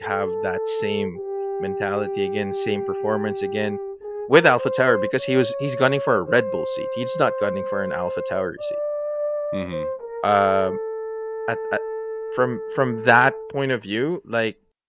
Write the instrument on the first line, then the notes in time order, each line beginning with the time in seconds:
horn
0.00 A4
1.14 G4
4.01 G#4
4.30 A#4
4.56 C5
5.16 C#5
6.25 C5
8.57 D5
9.70 C5
9.99 A#4
10.27 A4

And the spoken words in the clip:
have that same mentality again, same performance again with AlphaTauri because he was he's gunning for a Red Bull seat. He's not gunning for an AlphaTauri seat. hmm Um, at, at from from that point of view, like